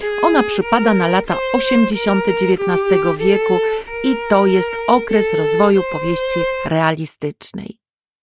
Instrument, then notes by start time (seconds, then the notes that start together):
violin
0.01 G#4
0.60 A#4
1.28 C5
1.92 A#4
2.56 G4
3.18 A4
3.86 A#4
5.08 A4
5.74 C5